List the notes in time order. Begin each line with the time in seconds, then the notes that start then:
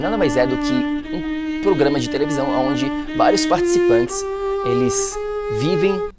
0.00 D4
1.04 D#4
2.04 D4
3.07 D#4
3.55 F4
4.09 G4
5.11 G#4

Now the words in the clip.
nada mais é do que um programa de televisão onde vários participantes eles vivem